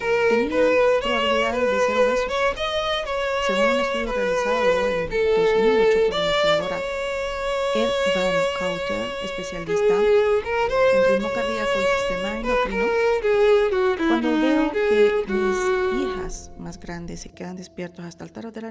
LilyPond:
\new Staff \with { instrumentName = "violin" } { \time 4/4 \tempo 4 = 118 ais'4 b'4 cis''4 b'4~ | b'8 cis''8 dis''4 cis''2 | b'2 a'2 | d''4 cis''2.~ |
cis''2. gis'4~ | gis'8 ais'8 c''4 cis''2~ | cis''8 b'8 ais'4 gis'4 fis'8 e'8 | dis'4 gis'4 fis'2 | }